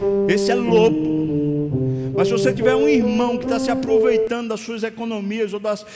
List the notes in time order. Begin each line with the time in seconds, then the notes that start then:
0.00 G3
0.66 F3
0.85 D#3
1.27 D3
1.71 C3
2.13 G3
2.59 A3
2.99 B3
3.43 C4
3.87 A3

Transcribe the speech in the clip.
esse é lobo. Mas se você tiver um irmão que está se aproveitando das suas economias ou das,